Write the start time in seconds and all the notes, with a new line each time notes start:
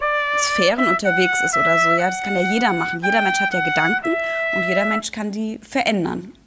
0.00 D5
0.77 E5
1.04 F#5
1.52 E5
1.98 F#5
3.02 G5
3.51 F#5
4.02 E5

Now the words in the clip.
Sphären unterwegs ist oder so. Ja, das kann ja jeder machen. Jeder Mensch hat ja Gedanken und jeder Mensch kann die verändern.